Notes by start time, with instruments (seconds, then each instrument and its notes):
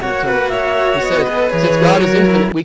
0.00 cello A#3 F#4, violin C#5, clarinet F#5
0.26 violin B4
0.48 violin C#5, clarinet E5
1.00 cello B3, clarinet D#5
1.23 cello G#4, violin B4
1.39 cello A4
1.50 cello E3 G#4, clarinet C#5
1.98 cello F#3 F#4, violin A#4
2.25 cello E4